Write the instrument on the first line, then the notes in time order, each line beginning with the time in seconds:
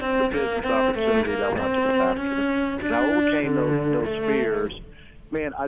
cello
0.00 C4
0.33 A#3
0.63 C4
0.94 A3
1.26 A#3
1.57 C4
2.16 C#4
2.81 D4
3.43 D3
4.03 A3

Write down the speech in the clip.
the business opportunity that I wanted to go after, and I overcame those those fears. Man, I